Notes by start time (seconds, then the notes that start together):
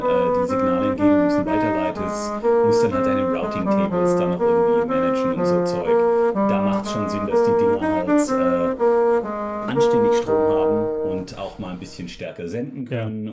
0.00 B3
0.47 C4
0.97 D4
1.45 D#4
1.94 G#3
2.41 A#3
2.90 C4
3.41 G#3
3.64 G3
3.89 F3
4.38 A#3
4.87 C4
5.35 F3
5.85 A#3
6.33 G3
6.84 G#3
7.29 A#3
7.80 D#4
8.06 D4
8.27 C4
8.78 A#3
9.22 G#3
9.74 A#3
10.25 D#3